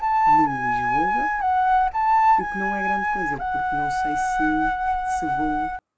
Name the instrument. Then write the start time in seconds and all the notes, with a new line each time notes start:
flute
0.00 A5
0.46 G#5
1.41 F#5
1.93 A5
2.40 G#5
3.38 F#5